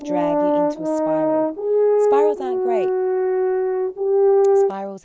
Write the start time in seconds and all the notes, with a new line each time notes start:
0.00 D4
0.75 D#4
1.56 G#4
2.36 F#4
3.96 G4